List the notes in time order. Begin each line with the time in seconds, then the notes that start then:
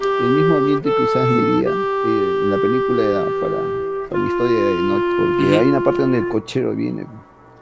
0.00 G4
0.83 A4
1.63 G4
4.11 F4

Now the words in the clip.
el mismo ambiente que usaban de día eh, en la película era para, para la historia de noche, porque hay una parte donde el cochero viene,